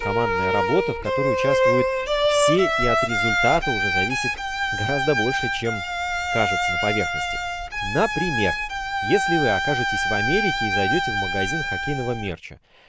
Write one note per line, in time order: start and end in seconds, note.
0.00 1.02 A#4
1.04 2.06 C5
2.06 2.57 D5
2.58 3.08 E5
3.08 3.60 F5
3.61 4.10 G5
4.10 4.35 G#5
4.37 5.64 G5
5.64 7.69 F5
7.71 8.69 G#5
8.69 12.28 G5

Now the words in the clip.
командная работа, в которой участвуют все, и от результата уже зависит гораздо больше, чем кажется на поверхности. Например, если вы окажетесь в Америке и зайдете в магазин хоккейного мерча,